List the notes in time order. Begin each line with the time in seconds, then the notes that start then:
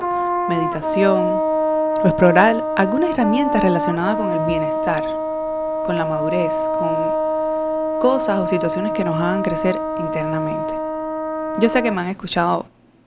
0.00 F4
0.80 D#4
3.19 D4
4.01 D#4